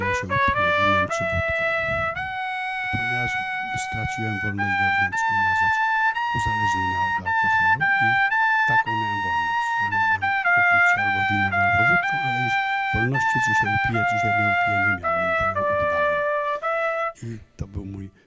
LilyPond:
\new Staff \with { instrumentName = "trumpet" } { \time 4/4 \tempo 4 = 112 b'8 cis''8 d''4 e''2 | fis''1~ | fis''8 g''4 a''2 ais''8~ | ais''4. a''4 g''4 a''8~ |
a''8 ais''2 a''8 g''8 f''8~ | f''8 g''4 f''4 g''4.~ | g''8 a''4 g''8 f''2 | e''4 d''2 e''4 | }